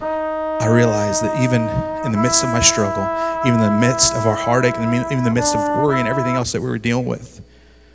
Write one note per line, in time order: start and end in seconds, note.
0.00 2.14 D#4
2.14 5.35 E4
5.36 5.88 D4
5.88 6.41 E4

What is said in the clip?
I realized that even in the midst of my struggle, even in the midst of our heartache, and even in the midst of worry and everything else that we were dealing with,